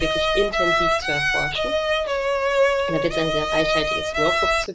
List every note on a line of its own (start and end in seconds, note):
0.00 0.50 D#5
0.52 1.01 E5
1.01 1.53 F#5
1.55 2.06 D#5
2.06 3.10 C#5
3.10 4.13 D#5
4.13 4.65 E5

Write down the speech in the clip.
wirklich intensiv zu erforschen. da wird es ein sehr reichhaltiges Workbook zu